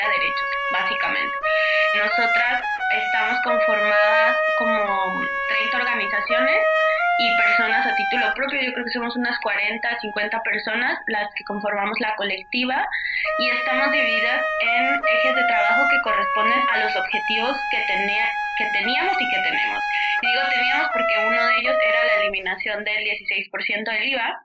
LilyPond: \new Staff \with { instrumentName = "trumpet" } { \time 4/4 \tempo 4 = 86 cis''2 dis''4 f''8 fis''16 gis''16 | fis''4 dis''2 cis''4~ | cis''4 dis''4 f''4 g''4 | gis''1~ |
gis''2. dis''4~ | dis''4 f''8 dis''8 f''4 cis''4 | fis''8 gis''2~ gis''8 fis''4 | gis''4 fis''4 e''4 dis''4 | }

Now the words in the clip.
a derechos, básicamente. Nosotras estamos conformadas como 30 organizaciones y personas a título propio. Yo creo que somos unas 40, 50 personas las que conformamos la colectiva y estamos divididas en ejes de trabajo que corresponden a los objetivos que tenía que teníamos y que tenemos. Y digo teníamos porque uno de ellos era la eliminación del 16% del IVA.